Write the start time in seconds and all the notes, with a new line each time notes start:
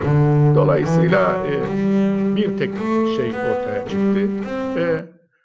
0.02 D3
0.84 E3
1.09 F#3
1.66 G3
2.78 A3
3.32 B3
3.89 G3
4.43 C4